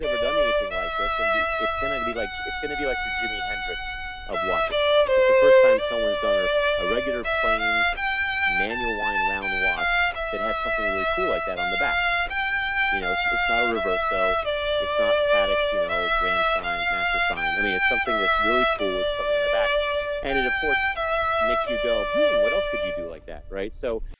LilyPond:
\new Staff \with { instrumentName = "violin" } { \time 4/4 \tempo 4 = 83 d''4 e''2 fis''4~ | fis''2 e''8 d''8 c''4 | d''2 e''8 f''8 g''4 | a''4 g''8 f''8 e''2 |
f''4 g''4 f''4 e''4 | d''2 e''4 f''4 | g''4 e''4 d''2 | g''4 e''4 d''2 | }